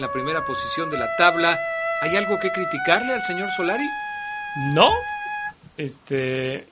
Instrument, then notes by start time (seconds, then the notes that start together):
trumpet
0.00 C#5
0.92 E5
2.76 F#5
3.66 G#5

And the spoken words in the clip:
la primera posición de la tabla. ¿Hay algo que criticarle al señor Solari? No, este,